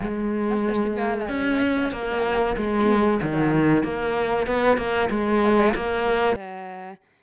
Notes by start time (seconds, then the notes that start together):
0.00 G#3
1.28 C#4
1.92 A#3
2.56 G#3
3.21 D#3
3.83 A#3
4.47 B3
4.77 A#3
5.09 G#3
5.74 A#3